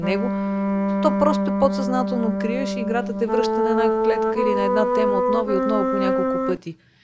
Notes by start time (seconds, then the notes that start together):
0.00 G3
3.27 A3
4.34 B3
5.45 C4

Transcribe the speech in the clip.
него, то просто е подсъзнателно криеш и играта те връща на една клетка или на една тема отново и отново по няколко пъти.